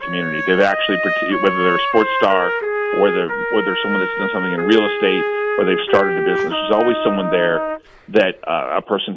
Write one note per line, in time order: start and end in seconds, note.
0.00 0.65 C#5
0.66 1.31 D#5
1.31 1.93 C#5
1.93 2.25 C5
2.29 2.61 A#4
2.61 3.27 G#4
3.28 4.57 A#4
4.57 5.87 G#4
5.88 6.51 G4
6.51 7.81 D#4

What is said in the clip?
community. They've actually whether they're a sports star or they're or they're someone that's done something in real estate or they've started a business. There's always someone there that uh, a person